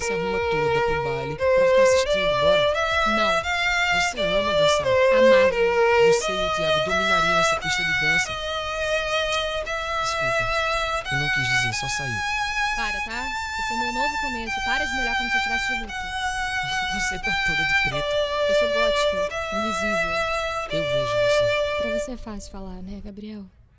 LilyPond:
\new Staff \with { instrumentName = "violin" } { \time 4/4 \tempo 4 = 87 ais'2 c''4 d''4 | e''4 f''4 d''4 c''4 | ais'4 dis''4 e''4 fis''4 | dis''2 e''2 |
fis''4 gis''2 a''4~ | a''4 g''2 fis''4~ | fis''4 g''4 d''2 | e''2 d''2 | }